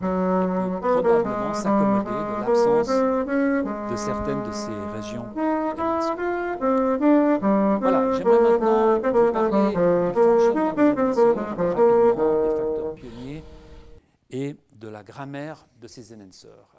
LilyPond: \new Staff \with { instrumentName = "bassoon" } { \time 4/4 \tempo 4 = 148 fis2 b8 ais8 gis4 | g4 gis4 ais4 c'4 | cis'4 gis2.~ | gis4~ gis16 dis'4 e'4 f'8.~ |
f'16 c'4 d'4 g4 c'8.~ | c'16 ais4 a4 c'16 ais8 a8 g8 | f4 ais4 dis'8 d'8 c'8 ais8 | gis8 f8 ais4 dis2 | }